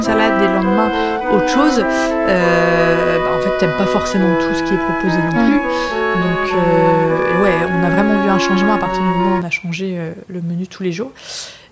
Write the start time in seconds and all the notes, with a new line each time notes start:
0.00 C4 E4 G4 E5
0.61 B3 C5 F#5
0.90 A3
1.19 B3 D#4 B4
1.50 C4
1.77 E4 G4 E5
2.09 A4
2.37 B3 F#4 B4 D#5
3.58 B2
4.12 E3 E4 G#5
4.73 E4
5.04 D#4
5.32 C#4 C#5
5.61 B3
5.88 A3 F#4
6.19 G#3
6.48 F#3 A5
7.07 B3 D5 G#5
7.64 C#4 C#5
8.26 F4
8.82 F#3 F#4 A#5
9.15 F4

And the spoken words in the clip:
de salade et le lendemain autre chose, euh, bah, en fait t'aimes pas forcément tout ce qui est proposé non plus. Donc euh, et ouais, on a vraiment vu un changement à partir du moment où on a changé euh, le menu tous les jours.